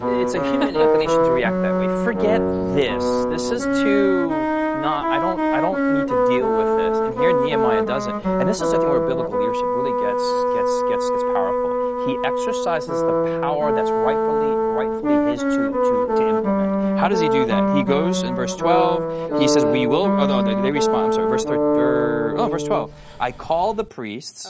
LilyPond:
\new Staff \with { instrumentName = "bassoon" } { \time 4/4 \tempo 4 = 84 b,8 cis8 dis8 e8 fis4 fis,4 | b,4 cis'4 dis'4 e'8 dis'8 | cis'8 b8 a4 b8 a8 gis8 fis8 | e4 b2.~ |
b2 e4 a4~ | a4 d'8 cis'8 b8 a8 g4 | a8 g8 fis4 e4 d4 | g4 a4 d2 | }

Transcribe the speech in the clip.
it's a human inclination to react that way. Forget this. This is too not. I don't. I don't need to deal with this. And here Nehemiah doesn't. And this is, I think, where biblical leadership really gets gets gets gets powerful. He exercises the power that's rightfully rightfully his to to to implement. How does he do that? He goes in verse twelve. He to says, the- "We will." Oh, no, they, they respond. I'm sorry. Verse thir- er, oh, verse twelve. I call the priests.